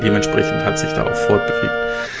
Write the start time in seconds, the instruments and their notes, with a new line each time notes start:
0.00 tuba D#3, clarinet A#4 D#5, oboe F#5
0.26 oboe G5
1.04 tuba A#3, clarinet D5, oboe F5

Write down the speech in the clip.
dementsprechend hat sich da auch fortbewegt.